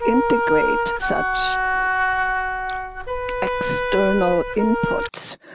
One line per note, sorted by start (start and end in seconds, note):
0.00 0.99 A#4
0.99 3.03 F#4
3.06 4.57 B4
4.57 5.08 A#4